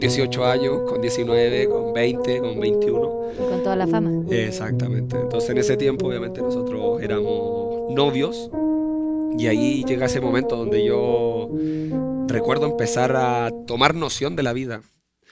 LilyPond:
\new Staff \with { instrumentName = "tuba" } { \time 4/4 \tempo 4 = 141 b,4 b2 ais8 gis8 | ais4 b4 gis4 ais4 | b4 e4 fis4 b,4 | b8 ais8 gis4 fis4 b4 |
ais8 gis8 ais2. | dis'2~ dis'8 d'8 c'8 b8 | c'8 ais8 gis4 ais4 dis4 | c'4 ais2. | }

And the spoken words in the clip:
18 años, con 19, con 20, con 21. Y con toda la fama. Exactamente. Entonces en ese tiempo obviamente nosotros éramos novios y ahí llega ese momento donde yo recuerdo empezar a tomar noción de la vida.